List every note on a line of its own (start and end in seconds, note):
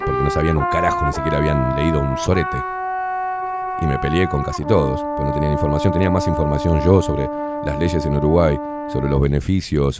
0.00 0.57 G4
0.59 1.14 F4
1.14 2.30 E4
2.32 4.61 F#4
4.61 9.23 D4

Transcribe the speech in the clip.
porque no sabían un carajo, ni siquiera habían leído un sorete. Y me peleé con casi todos, pues no tenían información, tenía más información yo sobre las leyes en Uruguay, sobre los beneficios